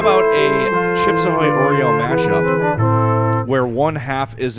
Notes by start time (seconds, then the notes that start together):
0.00 A3 E4 A4 C5
0.36 G3
0.70 F3 F4
1.03 E3
1.37 D3 B4 D5
1.71 A4 C5
2.05 E3 B3 G#4 B4
2.42 C4
2.61 D4
2.76 A2 C4 E4 A4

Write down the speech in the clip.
about a Chips Ahoy Oreo mashup where one half is